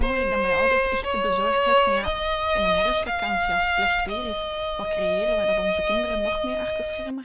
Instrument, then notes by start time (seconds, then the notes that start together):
violin
0.01 C5
1.03 C#5
2.03 D#5
3.06 F5
4.09 D#5